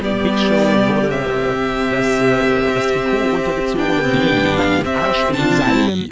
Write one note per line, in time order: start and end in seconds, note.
0.00 1.07 G3
0.00 1.07 B3
0.00 5.37 G4
0.00 1.09 D5
1.08 2.68 C3
1.08 3.76 C4
1.08 3.77 E5
2.68 3.75 C4
3.76 4.83 B3
3.76 4.02 D4
3.76 4.56 G5
4.02 4.28 C4
4.28 4.82 D4
4.56 4.83 F5
4.82 5.90 C4
4.82 5.36 C4
4.82 5.32 E5
5.32 5.63 D4
5.32 5.86 A5
5.39 5.64 F4
5.64 5.90 C4
5.64 5.90 E4